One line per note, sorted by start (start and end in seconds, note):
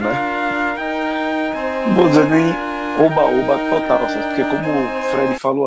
0.00 0.75 D4
0.00 0.78 F4
0.00 1.54 A#4
0.00 0.76 F5
0.75 1.52 D#4
0.75 2.31 D#4
0.75 1.53 G5
1.53 2.29 C4
1.53 2.31 C5
1.53 3.07 G#5
2.29 3.06 D4
2.29 3.07 F4
2.29 4.62 A#4
3.07 5.38 D#4
3.07 3.85 D#4
3.07 4.62 G5
3.87 4.63 D4
4.62 5.38 C4
4.62 5.38 C5
4.62 5.38 G#5